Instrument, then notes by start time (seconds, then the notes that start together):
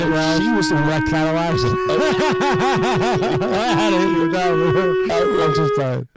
clarinet
0.00 D#4
1.47 F#4
3.64 E4
4.39 F#4
5.09 G#4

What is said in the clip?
at your house? she was the and wrecked Cadillacs? I had to hit you with that one. I really- I'm just playing.